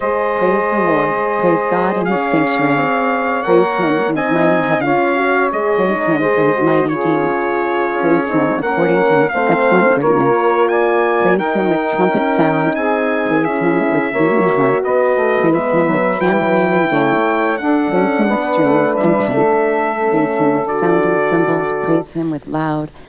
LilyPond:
<<
  \new Staff \with { instrumentName = "trumpet" } { \time 4/4 \tempo 4 = 87 dis''2. f''4~ | f''4 fis''4 gis''4 f''4 | dis''2 cis''2~ | cis''8 fis''4 f''4 cis''4 gis''8~ |
gis''8 g''2 gis''4 e''8~ | e''4. dis''4 e''4 g''8~ | g''4. fis''2 e''8~ | e''2 d''2 | }
  \new Staff \with { instrumentName = "saxophone" } { \time 4/4 c''2. cis''4~ | cis''2 dis''4 cis''4~ | cis''4 c''4 gis'2~ | gis'8 ais'4 c''4 ais'4 d''8~ |
d''8 ais'2 gis'4.~ | gis'8 cis''4 b'2~ b'8~ | b'8 cis''4 a'4 b'4. | a'1 | }
  \new Staff \with { instrumentName = "horn" } { \time 4/4 gis'1~ | gis'4 ais'4 dis'4 f'8 fis'8 | gis'8 dis'8 gis'8 fis'8 f'2 | dis'8 cis'4 c'4 f'4.~ |
f'8 dis'2. e'8~ | e'8 fis'2 b4 e'8~ | e'4. d'2~ d'8~ | d'4 cis'4 fis'2 | }
  \new Staff \with { instrumentName = "bassoon" } { \time 4/4 gis2. cis'4 | c'4 ais4 c'4 cis'4 | gis2 cis4. cis'8 | c'8 ais4 a4 ais4.~ |
ais8 dis'4 cis'4 c'4 cis'8~ | cis'8 ais4 b8 a8 gis8 fis8 e8~ | e8 a4 d'8 cis'8 b8 a8 g8 | a2 d2 | }
>>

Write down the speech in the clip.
Praise the Lord. Praise God in his sanctuary. Praise him in his mighty heavens. Praise him for his mighty deeds. Praise him according to his excellent greatness. Praise him with trumpet sound. Praise him with lute and harp. Praise him with tambourine and dance. Praise him with strings and pipe. Praise him with sounding cymbals. Praise him with loud,